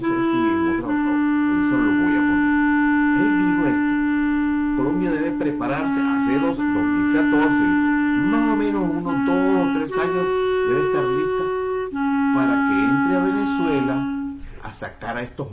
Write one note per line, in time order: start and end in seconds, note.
0.00 0.82 E4
0.84 5.76 D4
5.76 6.56 C#4
6.56 9.02 D4
9.04 9.86 C#4
9.89 11.91 F#4
11.91 14.38 C#4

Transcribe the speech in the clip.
sé si en otra audición lo voy a poner. Él dijo esto, Colombia debe prepararse, hace dos, 2014 dijo, más o menos unos dos o tres años debe estar lista para que entre a Venezuela a sacar a estos